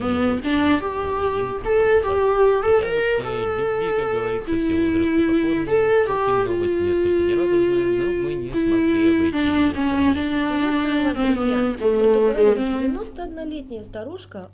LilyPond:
\new Staff \with { instrumentName = "viola" } { \time 4/4 \tempo 4 = 148 b4 d'4 g'2 | a'4 g'4. a'8 ais'4 | a'2. e'4~ | e'2 a'4 g'4 |
f'1~ | f'4 e'2 d'4 | cis'4 d'2~ d'8 c'8 | b4 a4. gis8 c'4 | }